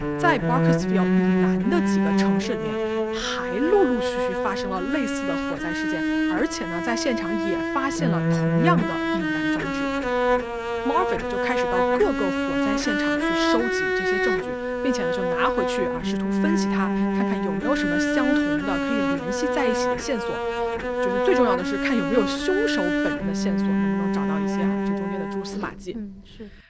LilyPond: \new Staff \with { instrumentName = "cello" } { \time 4/4 \tempo 4 = 75 d8 e8 fis4 g4 a4 | b2 cis'4 dis'4 | e'2 e4 e'8 dis'8 | cis'8 b8 ais4 b4 cis'4 |
d'8 e'8 fis'4 b2 | g2 d'4~ d'16 cis'8. | b4 ais4 b4 cis'4 | d'4 g2. | }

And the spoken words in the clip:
在 Barkersville 以南的几个城市里面，还陆陆续续发生了类似的火灾事件，而且呢，在现场也发现了同样的引燃装置。Marvin 就开始到各个火灾现场去收集这些证据，并且呢，就拿回去啊，试图分析它，看看有没有什么相同的可以联系在一起的线索。就是最重要的是看有没有凶手本人的线索，能不能找到一些啊这中间的蛛丝马迹。嗯，是。